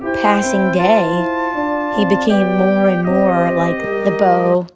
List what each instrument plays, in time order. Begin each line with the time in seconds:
0.00 tuba E4, trombone G4, horn C5, trumpet G5
0.39 tuba C4, trombone E4
0.77 trombone F4, tuba F4, trumpet A5
1.15 tuba E4
1.53 tuba D4, horn D5
1.94 tuba C4
2.28 tuba B3, trombone G4, trumpet G5
3.04 tuba C4, horn C5, trumpet D#5
3.78 tuba G3, horn A#4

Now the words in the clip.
passing day, he became more and more like the Bo